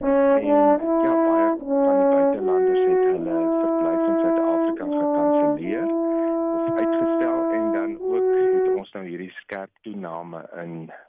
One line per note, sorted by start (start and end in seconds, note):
0.01 0.41 C#4
0.42 0.79 D4
0.79 1.59 E4
1.59 2.37 C#4
2.37 3.17 F#4
3.19 4.79 E4
4.80 5.60 D4
5.63 7.99 E4
7.99 8.79 F#4